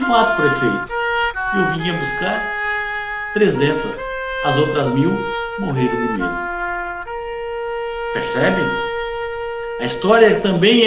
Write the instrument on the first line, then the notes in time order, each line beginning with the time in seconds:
oboe
0.00 F4
0.89 A#4
1.34 F#4
1.78 G#4
3.53 A#4
3.97 C5
4.84 A#4
5.74 A4
6.18 F4
7.05 A#4